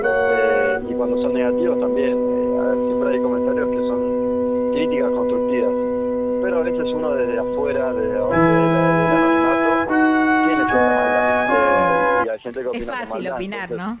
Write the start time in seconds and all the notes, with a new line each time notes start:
0.00 A#3 F#4 C#5 F#5
0.80 B3 B4 D#5
8.29 E3 E4 G#5
9.08 E4
9.86 D#4 F#4 F#5
10.67 B3 D#5 G#5
11.47 C#4 F4 C#5
11.87 B4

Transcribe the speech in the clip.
Eh, y cuando son negativos también, a ver, siempre hay comentarios que son críticas constructivas, pero a veces uno desde afuera, desde, del anonimato, tiene cierta maldad. Mm. y, hay gente que opina Es fácil opinar, ¿no?